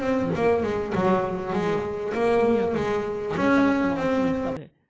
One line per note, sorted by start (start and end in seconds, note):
0.00 0.30 C4
0.35 0.63 A#3
0.63 0.93 G#3
0.95 1.52 F#3
1.52 2.13 G#3
2.14 2.74 A#3
2.74 3.35 G#3
3.36 3.96 C#4
3.96 4.57 C4